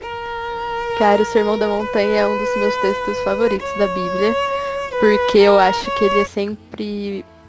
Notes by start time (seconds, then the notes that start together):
0.02 A#4
1.79 B4
3.60 C#5
4.91 B4
5.38 A#4
5.84 C#5